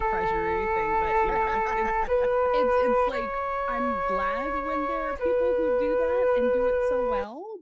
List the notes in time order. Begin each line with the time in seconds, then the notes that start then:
0.00 A4
2.07 B4
3.11 C#5
5.19 B4